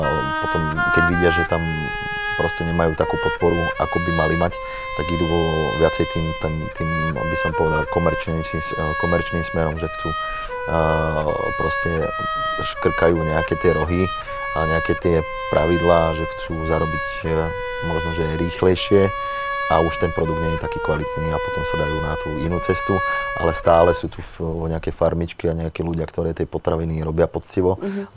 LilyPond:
\new Staff \with { instrumentName = "oboe" } { \time 4/4 \tempo 4 = 80 dis'4 f'8 g'8 gis'2 | ais'8 c''8 cis''4 c''2~ | c''4 cis''8 c''8 ais'8 c''8 cis''4~ | cis''4 dis''4 b'4 cis''4 |
dis''4 cis''8 c''8 cis''8 dis''8 cis''4 | c''2 cis''4 b'4~ | b'4 cis''2 b'8 ais'8 | b'2 cis''4. b'8 | }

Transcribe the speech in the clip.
potom, keď vidia, že tam proste nemajú takú podporu, ako by mali mať, tak idú viacej tým, tým, tým by som povedal, komerčným, komerčným smerom, že chcú uh, proste škrkajú nejaké tie rohy a nejaké tie pravidlá, že chcú zarobiť uh, možno, že rýchlejšie a už ten produkt nie je taký kvalitný a potom sa dajú na tú inú cestu, ale stále sú tu nejaké farmičky a nejakí ľudia, ktoré tie potraviny robia poctivo, uh-huh.